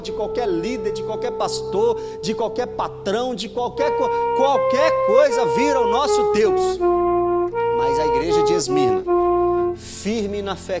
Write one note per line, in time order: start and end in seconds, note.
0.00 3.74 A4
3.74 4.49 A#4
4.51 5.26 C5
5.26 6.01 A#4
6.02 6.39 G#4
6.41 6.75 F#4
6.75 7.50 F4
7.51 8.24 A#4
8.24 8.62 G#4
8.64 9.01 F#4
9.02 9.77 F4